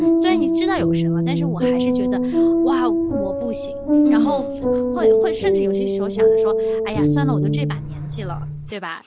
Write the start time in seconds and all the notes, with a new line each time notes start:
0.00 E4
0.78 E3
1.59 B3
2.32 E4
3.10 C#4
3.87 D4
4.23 C#4
4.62 B3
5.00 A3
5.41 G3
6.16 A3
6.94 D3